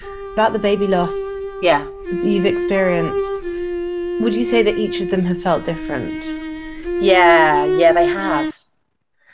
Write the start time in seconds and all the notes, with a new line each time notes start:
0.02 G4
2.05 F4
2.72 G4
3.41 F4
5.45 D#4
6.84 F4
7.49 F#4
7.85 F4
8.17 D#4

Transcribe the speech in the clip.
About the baby loss yeah. you've experienced would you say that each of them have felt different? Yeah yeah they have.